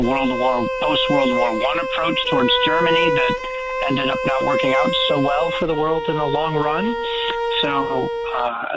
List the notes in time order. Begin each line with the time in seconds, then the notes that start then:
0.02 C5
2.25 B4
3.38 C5
5.69 A#4